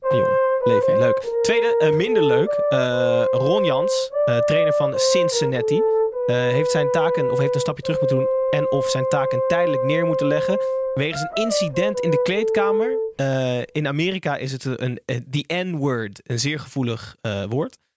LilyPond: \new Staff \with { instrumentName = "horn" } { \time 4/4 \tempo 4 = 146 c''4. b'8 c''4 ais'4~ | ais'4 a'4 d''4 c''4~ | c''2 d''2 | c''4 ais'8 a'4. b'4~ |
b'2. c''4~ | c''1~ | c''2. f''8 e''8 | d''8 c''8 b'4 a'2 | }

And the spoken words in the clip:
Een jongen. Levi, leuk. Tweede, eh, minder leuk. Eh, Ron Jans, eh, trainer van Cincinnati, eh, heeft zijn taken of heeft een stapje terug moeten doen en of zijn taken tijdelijk neer moeten leggen wegens een incident in de kleedkamer. Eh, in Amerika is het een eh, the N-word, een zeer gevoelig eh, woord.